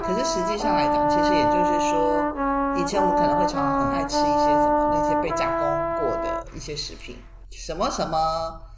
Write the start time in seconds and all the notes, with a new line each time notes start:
0.00 E4
0.61 D4
2.35 C#4
2.94 D4
3.51 C#4
4.10 D4
5.29 E4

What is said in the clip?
可是实际上来讲，其实也就是说，以前我们可能会常常很爱吃一些什么那些被加工过的一些食品，什么什么